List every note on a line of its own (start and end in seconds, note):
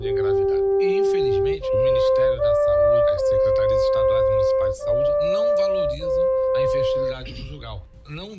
0.00 1.60 G4
1.60 2.37 C5
2.37 3.17 D5
3.17 4.77 C5
4.79 5.99 D5
5.99 7.19 C5